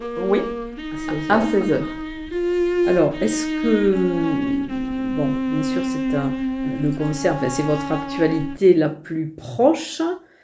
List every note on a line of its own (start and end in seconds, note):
0.00 0.77 A#3
0.77 2.31 D#4
2.31 3.09 F4
3.13 3.91 D#4
3.92 4.68 C#4
4.68 7.00 C4
7.00 8.55 C#4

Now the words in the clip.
Oui, à 16h. À 16h. Alors, est-ce que, bon, bien sûr, c'est un, le concert, enfin, c'est votre actualité la plus proche,